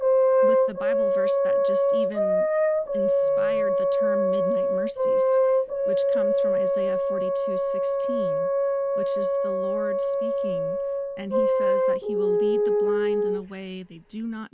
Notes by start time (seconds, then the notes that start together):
0.00 C5
0.74 C#5
2.14 D#5
2.86 C#5
4.96 C5
5.68 C#5
11.30 C5
12.02 G#4